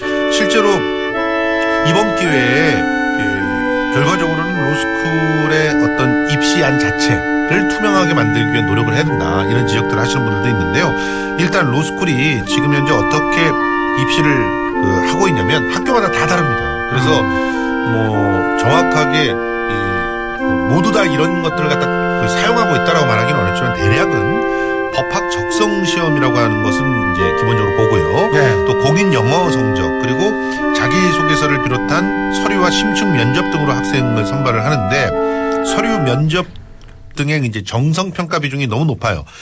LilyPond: <<
  \new Staff \with { instrumentName = "clarinet" } { \time 4/4 \tempo 4 = 53 d''4 e''4 fis''4 g''4~ | g''4 fis''2. | g''2. a''4 | ais''4 a''4 g''2 |
f''4 g''2 f''4~ | f''4 g''4 a''2 | ais''2 a''2 | g''2 e''2 | }
  \new Staff \with { instrumentName = "oboe" } { \time 4/4 a'2. b'4 | a'1 | ais'2. d''4~ | d''4 a'4 d''4 c''8 ais'8 |
a'4 d''4 c''2~ | c''2. d''4~ | d''4 dis''2 d''4 | b'2. a'8 g'8 | }
  \new Staff \with { instrumentName = "clarinet" } { \time 4/4 fis'4 e'4 d'2 | e'4 d'2.~ | d'2. f'4~ | f'2. e'4 |
f'2 e'4 a'4~ | a'4 g'4 f'2 | g'2. fis'4 | d'2~ d'8 b8 cis'4 | }
  \new Staff \with { instrumentName = "tuba" } { \time 4/4 d'4 cis'4 c'4 b4 | cis'4 d'2 d4 | g2. d'4~ | d'4 c'4 ais4 c'4 |
d'8 c'8 ais4 c'4 f4~ | f4 e'4 f'8 e'8 d'8 c'8 | ais8 a8 g4 c'4 d'4 | g2. a4 | }
>>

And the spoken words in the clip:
실제로 이번 기회에 예, 결과적으로는 로스쿨의 어떤 입시안 자체 를 투명하게 만들기 위한 노력을 해야 된다. 이런 지적들을 하시는 분들도 있는데요. 일단 로스쿨이 지금 현재 어떻게 입시를 그 하고 있냐면 학교마다 다 다릅니다. 그래서 뭐 정확하게 이뭐 모두 다 이런 것들을 갖다 그 사용하고 있다라고 말하기는 어렵지만 대략은 법학 적성 시험이라고 하는 것은 이제 기본적으로 보고요. 네. 또 공인 영어 성적 그리고 자기 소개서를 비롯한 서류와 심층 면접 등으로 학생을 선발을 하는데 서류 면접 등의 이제 정성 평가 비중이 너무 높아요.